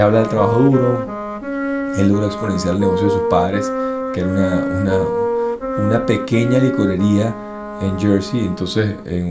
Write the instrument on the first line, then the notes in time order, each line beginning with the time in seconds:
bassoon
0.03 G#3
0.36 A#3
0.72 C4
1.06 G#3
1.40 C#4
2.11 G#3
2.78 A#3
3.51 C4
4.19 C#4
4.87 A#3
5.59 C4
6.30 C#4
6.96 G#3